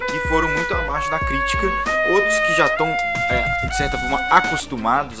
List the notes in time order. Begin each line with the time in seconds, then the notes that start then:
0.00 B4
0.94 C#5
1.85 D#5
2.76 F5
3.69 F#5